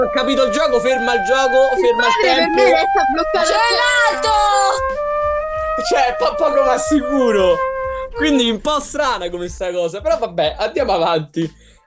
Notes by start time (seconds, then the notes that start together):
0.00 D5
0.88 G5
1.79 A#5
2.27 G#5
2.70 G5
3.14 D#5
3.59 D5
4.50 C5
4.95 D5
5.39 D#5
5.84 F5
6.07 D#5
6.31 D5
6.76 D#5
7.00 D5
7.18 C5
8.13 A#4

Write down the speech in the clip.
ho capito il gioco, ferma il gioco, il ferma il tempo. per me resta bloccato. Gelato! Cioè, po- poco ma sicuro. Quindi un po' strana come sta cosa, però vabbè, andiamo avanti.